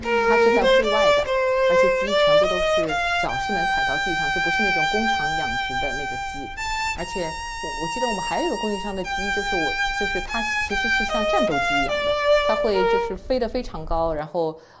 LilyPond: \new Staff \with { instrumentName = "violin" } { \time 4/4 \tempo 4 = 146 ais'4. c''8 d''4 c''4~ | c''4 d''4 dis''4 f''4 | g''1~ | g''1 |
a''4 ais''2.~ | ais''2 g''2~ | g''4 gis''4 g''4 dis''4 | f''4 d''2 ais'4 | }